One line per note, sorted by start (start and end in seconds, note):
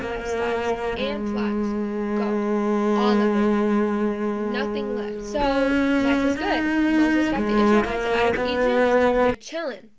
0.00 0.97 A#3
0.97 5.40 G#3
5.42 6.36 C#4
6.36 7.34 D#4
7.36 7.84 G#3
7.84 8.33 A#3
8.36 9.34 B3